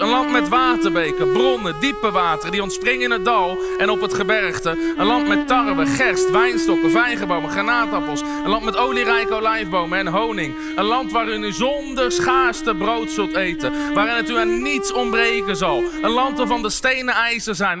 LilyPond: \new Staff \with { instrumentName = "viola" } { \time 4/4 \tempo 4 = 115 d'4 e'4 fis'4 gis'4~ | gis'4 fis'2.~ | fis'4 e'8 d'4 cis'4 fis'8~ | fis'8 e'4 d'2~ d'8~ |
d'8 g'4. dis'2~ | dis'2. f'4 | dis'2 d'4 dis'8 f'8 | g'2 f'8 dis'8 d'4 | }